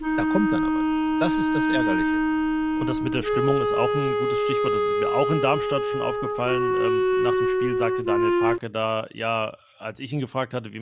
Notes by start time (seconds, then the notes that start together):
0.00 D#4
3.21 G#4
6.45 F#4
8.04 F4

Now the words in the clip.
Da kommt dann aber nichts. Das ist das Ärgerliche. Und das mit der Stimmung ist auch ein gutes Stichwort. Das ist mir auch in Darmstadt schon aufgefallen. Ähm, nach dem Spiel sagte Daniel Farke da, ja, als ich ihn gefragt hatte, wie